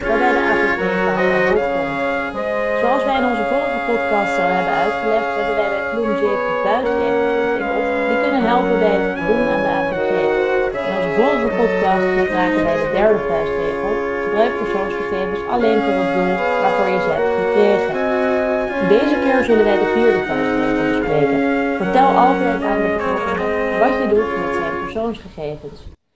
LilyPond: <<
  \new Staff \with { instrumentName = "trumpet" } { \time 4/4 \tempo 4 = 77 cis''4. dis''8 f''4 dis''4 | f''2.~ f''8. cis''16~ | cis''8. fis''4 f''4 fis''4 gis''16~ | gis''8. fis''4 e''4 dis''4~ dis''16~ |
dis''8. cis''2.~ cis''16 | f''2 fis''4 gis''4~ | gis''4 fis''2 f''4 | fis''4 dis''8 cis''8 dis''4 cis''4 | }
  \new Staff \with { instrumentName = "horn" } { \time 4/4 gis'4 ais'8 c''8 cis''4 c''4 | cis''1~ | cis''4.~ cis''16 b'4 ais'4 cis''16~ | cis''4~ cis''16 c''8 cis''2 c''16~ |
c''8. gis'2.~ gis'16 | cis''2. dis''4 | cis''8 b'8 ais'4 gis'2 | ais'4 gis'2. | }
  \new Staff \with { instrumentName = "cello" } { \time 4/4 f'4 fis'4 gis'2~ | gis'1~ | gis'8. cis'2.~ cis'16~ | cis'8. fis'4 gis'4 a'8 fis'8 dis'16~ |
dis'16 gis'16 fis'16 f'2.~ f'16 | gis'2 fis'2 | f'4 fis'4 dis'4 cis'4~ | cis'4. c'16 ais16 c'4 f'4 | }
  \new Staff \with { instrumentName = "bassoon" } { \time 4/4 cis'4 fis4 cis4 gis4 | cis2.~ cis8. cis'16 | b8. ais4 gis4 fis4 e16~ | e8. dis4 cis4 fis4 gis16~ |
gis8. cis2.~ cis16 | cis'4 b4 ais4 c'4 | cis'4 dis'4 c'4 cis'4 | fis4 gis2 cis4 | }
>>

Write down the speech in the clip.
waarbij de AVG vaak aan bod komt. Zoals wij in onze vorige podcast al hebben uitgelegd, hebben wij bij Ploem zeven vuistregels ontwikkeld die kunnen helpen bij het voldoen aan de AVG. In onze vorige podcast bespraken wij de derde vuistregel, Gebruik persoonsgegevens alleen voor het doel waarvoor je ze hebt gekregen. Deze keer zullen wij de vierde vuistregel bespreken. Vertel altijd aan de betrokkenen wat je doet met zijn persoonsgegevens.